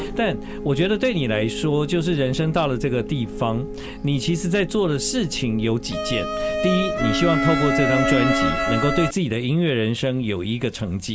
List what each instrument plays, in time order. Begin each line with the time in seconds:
0.00 cello G#3, viola C4, violin G#4
5.91 violin D#5
6.97 viola C#4, cello C#4, violin E5